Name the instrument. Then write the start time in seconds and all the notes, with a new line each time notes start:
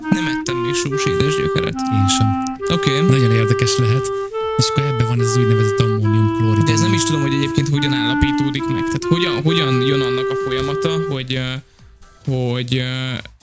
clarinet
0.00 D#4
0.44 F4
0.88 G4
1.71 C4
2.59 G4
4.30 A4
5.16 G4
6.00 E4
7.72 D4
8.56 E4
8.99 F4
9.45 G4